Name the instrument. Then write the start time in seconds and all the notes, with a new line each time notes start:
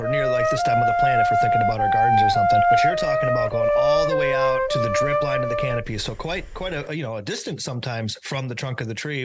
flute
0.00 D#5
0.57 F5
1.77 G5
2.34 F5
2.90 D#5
3.51 D5
4.10 C5
4.68 D5